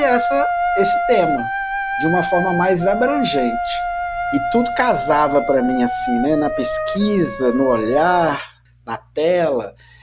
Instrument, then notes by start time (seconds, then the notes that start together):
flute
0.00 F5
1.37 G5
2.78 F5
5.57 F#5
6.28 D#5
6.98 C#5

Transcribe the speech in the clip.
essa, esse tema, de uma forma mais abrangente. E tudo casava para mim assim, né? Na pesquisa, no olhar, na tela.